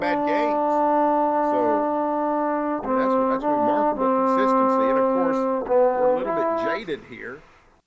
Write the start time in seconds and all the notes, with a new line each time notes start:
0.00 D4
2.84 C4
3.40 D4
3.95 C4
5.67 B3
6.24 E4